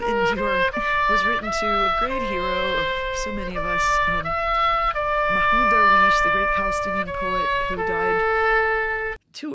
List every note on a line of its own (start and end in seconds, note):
0.00 0.35 A#4
0.36 0.71 C5
0.72 1.42 D5
1.42 2.09 E5
2.09 3.50 C5
3.54 4.24 D5
4.24 4.94 E5
4.94 7.06 D5
7.06 7.76 C#5
7.76 9.16 A4